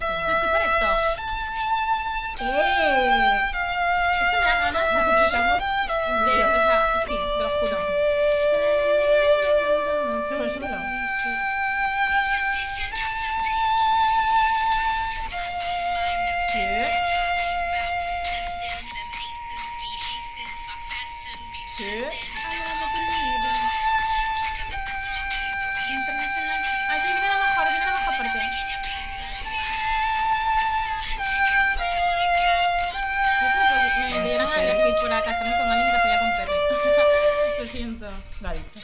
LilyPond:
\new Staff \with { instrumentName = "violin" } { \time 4/4 \tempo 4 = 51 e''4 a''4 g''4 f''4 | e''8 f''16 g''16 e''4 d''2~ | d''4 g''2 a''4~ | a''4 f''2. |
ais''2. a''4~ | a''4 g''2.~ | g''4 a''4. g''8 f''4 | g''4 dis''4 f''4 d''4 | }